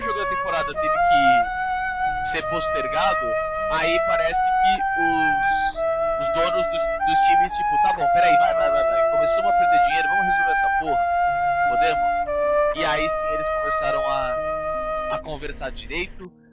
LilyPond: \new Staff \with { instrumentName = "flute" } { \time 4/4 \tempo 4 = 126 cis''4. dis''8 f''4 fis''4~ | fis''4 dis''2. | e''4 fis''4 g''2 | e''2~ e''8. g''4 gis''16~ |
gis''8. f''4 e''2 f''16~ | f''8. g''2 f''4~ f''16~ | f''4.~ f''16 d''4 dis''4~ dis''16~ | dis''1 | }